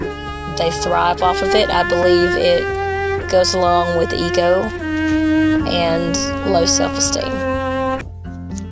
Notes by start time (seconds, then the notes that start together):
0.02 G#4
1.20 G4
1.60 F4
2.39 G4
3.21 F4
4.80 D#4
5.60 C#4
7.20 C4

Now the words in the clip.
they thrive off of it. I believe it goes along with ego and low self esteem.